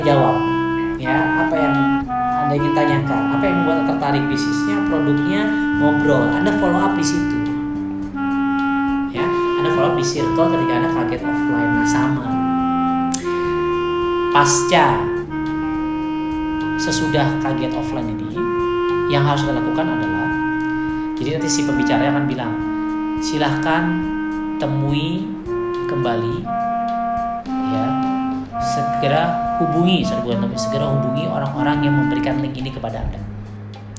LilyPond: \new Staff \with { instrumentName = "clarinet" } { \time 4/4 \tempo 4 = 59 e'4 dis'8 cis'8 b8 e'8 cis'4 | d'1 | cis'4 f'4 e'4 d'4 | c'4 f'2 dis'4~ |
dis'2 f'4 dis'4~ | dis'4 d'4 dis'2~ | dis'4 f'4 ais4 c'4 | ais4. a16 g16 a4 d'4 | }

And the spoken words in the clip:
jawab. Ya apa yang anda ingin tanyakan? Apa yang membuat tertarik bisnisnya produknya ngobrol? Anda follow up di situ ya. Anda follow up di circle ketika anda kaget offline. Nah sama. Pasca sesudah kaget offline ini yang harus kita lakukan adalah jadi nanti si pembicara akan bilang silahkan temui kembali ya segera hubungi segera hubungi orang-orang yang memberikan link ini kepada anda